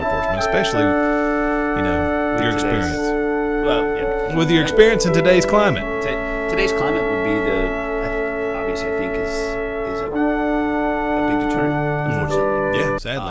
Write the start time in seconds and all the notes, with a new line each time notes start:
0.00 C#4 E4 E5 A5
0.36 A4 G5
0.73 D4 D5 F#5
2.88 D4 A4
3.98 C#4
4.32 B3 B4
4.70 A3
5.06 G3 E5
5.77 A3 C#4 A4
10.11 D4 F#5
11.55 D3
12.28 G3 B4 D5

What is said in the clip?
enforcement, especially, you know, With your experience Well, yeah. with your experience in today's climate. T- today's climate would be the I th- obviously I think is is a a big deterrent. Unfortunately, Yeah, sadly.